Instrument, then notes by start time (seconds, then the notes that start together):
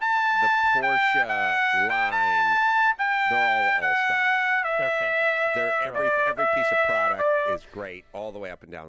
trumpet
0.00 A5
0.82 G5
1.28 F#5
1.89 G5
2.11 A5
2.98 G5
3.81 F#5
4.63 E5
5.94 D5
6.37 E5
7.18 D5